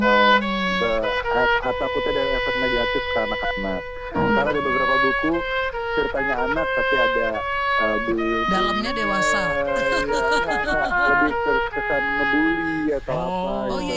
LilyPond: \new Staff \with { instrumentName = "oboe" } { \time 4/4 \tempo 4 = 149 b'4 cis''4. b'8 ais'4 | b'1~ | b'2~ b'16 ais'8. b'16 cis''8.~ | cis''4~ cis''16 c''4 ais'4 gis'8 ais'16~ |
ais'16 c''2 cis''4.~ cis''16~ | cis''16 dis''4.~ dis''16 cis''2 | c''4 ais'4 gis'8 fis'8 f'4 | ais'4 gis'2. | }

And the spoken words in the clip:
Oh, ke at- at- takutnya dari efek negatif ke anak-anak. Oh, Karena ada beberapa buku ceritanya anak tapi ada uh, bu- Dalamnya bully-nya, dewasa. Iya, enggak, enggak. lebih ke kesan ngebully atau apa. Oh gitu. iya,